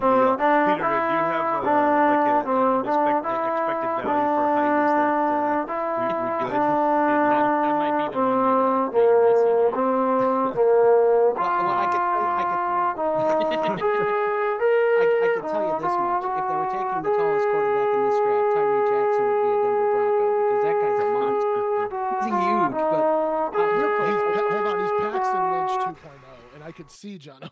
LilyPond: \new Staff \with { instrumentName = "trombone" } { \time 4/4 \tempo 4 = 74 c'8 d'8 e'4 d'4 c'8 d'8 | e'4 d'2 e'4 | d'2 c'4 ais4 | c'4 ais4 f'2 |
dis'4 gis'4 ais'4 dis'8 f'8 | fis'4 gis'2.~ | gis'2. fis'8 f'8 | dis'4 gis'2 fis'4 | }